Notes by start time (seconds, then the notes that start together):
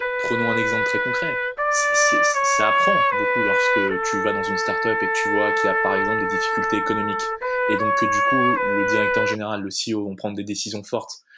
0.00 B4
1.57 D5
2.34 C#5
3.11 B4
3.90 A4
7.41 B4
7.78 C#5
8.56 B4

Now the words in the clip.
Prenons un exemple très concret. Ça apprend beaucoup lorsque tu vas dans une startup et que tu vois qu'il y a par exemple des difficultés économiques. Et donc que du coup, le directeur général, le CEO vont prendre des décisions fortes,